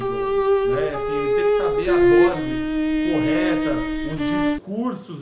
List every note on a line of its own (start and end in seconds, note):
0.00 0.92 G4
0.93 1.85 G#4
1.85 2.31 F4
2.32 4.17 D#4
4.17 4.58 D4